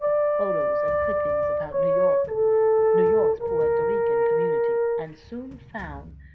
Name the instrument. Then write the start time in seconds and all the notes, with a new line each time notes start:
horn
0.00 D5
1.71 C#5
2.27 A4
3.39 A#4